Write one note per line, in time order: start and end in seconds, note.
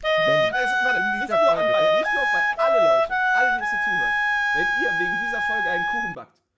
0.03 0.51 D#5
0.51 1.28 F#5
1.30 1.55 E5
1.55 2.04 D#5
2.04 2.55 G#5
2.56 3.08 E5
3.08 3.59 F#5
3.59 6.15 G#5